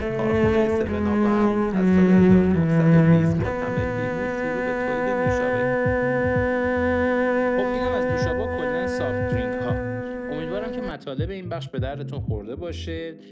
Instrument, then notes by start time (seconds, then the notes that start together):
cello
0.00 A3
0.88 G#3
1.72 F#3
2.54 E3
3.44 B3